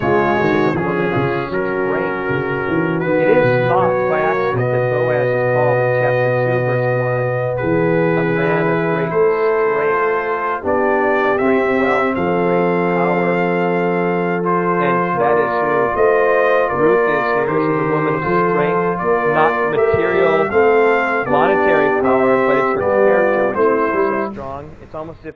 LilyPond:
<<
  \new Staff \with { instrumentName = "trumpet" } { \time 4/4 \tempo 4 = 79 cis''4 gis'4 ais'2 | b'4 cis''4 dis''2~ | dis''2 b'2 | c''2 d''4 e''4 |
f''2. c''4 | d''4 dis''4 d''4 c''4~ | c''4 d''4 e''4 f''4 | d''4 e''4 d''4 c''4 | }
  \new Staff \with { instrumentName = "horn" } { \time 4/4 f'8 fis'8 gis'8 f'8 fis'2~ | fis'1~ | fis'2 gis'2 | a'2 g'2 |
a'1 | ais'4 c''4 ais'2 | a'4 ais'2 a'4 | g'2~ g'8 f'8 e'4 | }
  \new Staff \with { instrumentName = "trombone" } { \time 4/4 gis4 cis'2. | b4. ais8 b2~ | b2. e'4~ | e'4 f'4 d'4 c'4~ |
c'2. f'4~ | f'2. g'4 | f'2 g'4 c'4 | d'4 c'4 b4 c'8 e'8 | }
  \new Staff \with { instrumentName = "tuba" } { \time 4/4 cis8 dis8 f8 cis8 fis4 cis8 e8 | dis8 b,8 fis4 b,2~ | b,2 e2 | a2 b4 c'4 |
f1 | ais4 a4 ais4 dis4 | f4 ais4 a8 g8 a4 | b4 c'4 g4 a8 g8 | }
>>